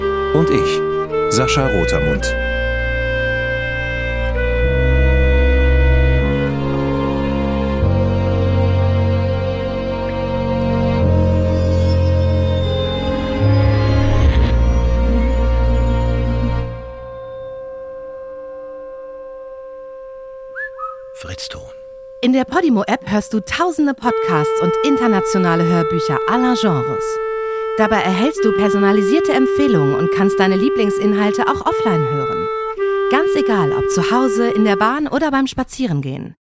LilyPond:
\new Staff \with { instrumentName = "clarinet" } { \time 4/4 \tempo 4 = 55 g'4 a'8 b'8 c''2 | b'2 c''2~ | c''1~ | c''1~ |
c''1~ | c''2 a'2~ | a'2 g'2~ | g'4 a'4 g'2 | }